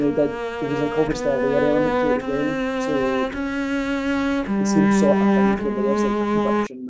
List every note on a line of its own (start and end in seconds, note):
0.00 1.11 A#3
1.11 2.20 B3
2.20 3.31 C4
3.33 4.44 C#4
4.46 5.58 G3
5.58 6.67 G#3